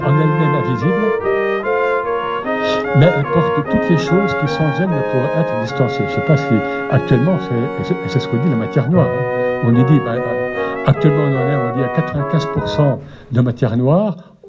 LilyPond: <<
  \new Staff \with { instrumentName = "trumpet" } { \time 4/4 \tempo 4 = 148 c''2 d''4 dis''4 | f''4 cis''4 dis''4 f''4 | cis''4 dis''4 f''4 g''4 | gis''2 f''2~ |
f''4 gis''4 fis''2~ | fis''2 dis''2 | cis''4 dis''4. e''16 fis''16 e''4~ | e''4 dis''4 cis''4 b'4 | }
  \new Staff \with { instrumentName = "horn" } { \time 4/4 a'2 ais'2 | c''4 ais'4 gis'2 | ais'4 gis'2 ais'4 | c''2 gis'2~ |
gis'2 ais'2~ | ais'2 fis'2~ | fis'2. b'4 | cis''4 b'4 gis'2 | }
  \new Staff \with { instrumentName = "trombone" } { \time 4/4 f'2. g'4 | f'2 dis'4 cis'8 dis'8 | f'4 dis'4 cis'2 | dis'2 cis'2~ |
cis'1~ | cis'2 b2 | fis4 b4 cis'4 gis'4 | fis'2 e'4 dis'4 | }
  \new Staff \with { instrumentName = "tuba" } { \time 4/4 f2 ais8 a8 g4 | a4 ais4 c'4 cis'4 | ais4 c'4 cis'4 ais4 | gis2 cis4 cis'4~ |
cis'4 f4 fis2~ | fis2 b,4 b4 | ais4 b4 ais4 gis4 | ais4 b4 cis'4 gis4 | }
>>